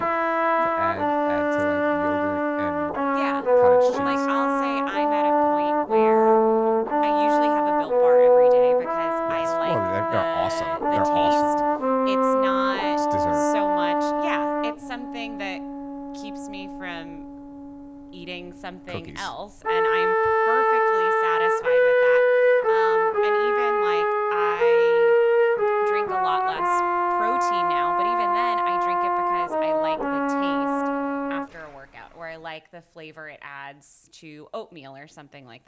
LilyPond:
\new Staff \with { instrumentName = "trombone" } { \time 4/4 \tempo 4 = 61 e'4 d'2 cis'8 b8 | cis'4 d'4 a4 d'4 | b4 e'2 d'4 | c'4 d'2 cis'4~ |
cis'1 | a'2 b'4 a'8 gis'8~ | gis'4 ais'4 gis'8 fis'8 f'4~ | f'2 dis'8 cis'4. | }